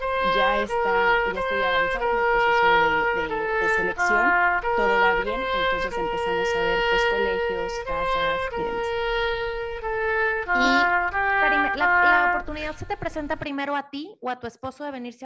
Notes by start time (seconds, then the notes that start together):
0.00 C5
0.68 A#4
1.35 C5
2.00 A#4
3.29 A4
3.96 F4
4.62 A#4
5.25 C5
5.91 A#4
7.85 C5
8.51 A#4
9.81 A4
10.46 F4
11.12 G4
11.79 F4